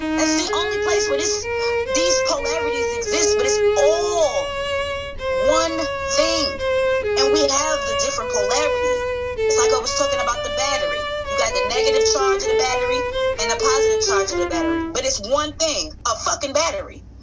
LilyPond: \new Staff \with { instrumentName = "violin" } { \time 4/4 \tempo 4 = 128 dis'4 gis'2 ais'4 | c''4 ais'4. gis'4.~ | gis'4 cis''2 c''4 | cis''2 c''4 gis'4 |
cis''4. b'2~ b'8 | a'4 cis''4 d''2 | cis''8 b'8 a'4 g'8 a'8 b'4 | c''8 ais'8 a'4 g'8 f'8 e'4 | }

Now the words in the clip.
that's the only place where this these polarities exist, but it's all one thing. And we have the different polarities. It's like I was talking about the battery. You got the negative charge of the battery and the positive charge of the battery. But it's one thing, a fucking battery.